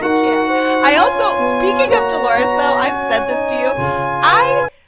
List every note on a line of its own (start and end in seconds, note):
0.00 0.94 D#4
0.00 0.94 F#4
0.00 0.46 A#4
0.00 0.96 F#5
0.46 0.93 C5
0.94 1.38 C#4
0.94 1.88 F4
0.94 4.23 C#5
0.94 1.89 G#5
1.38 1.85 B3
1.88 2.35 A#3
1.88 3.28 F#4
1.88 2.83 A#5
2.36 2.82 B3
2.82 3.76 C#4
2.82 4.69 G#5
3.28 3.75 D#4
3.76 4.69 C#3
3.76 4.69 F4
4.25 4.69 B4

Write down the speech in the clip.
I can't. I also, speaking of Dolores, though, I've said this to you. I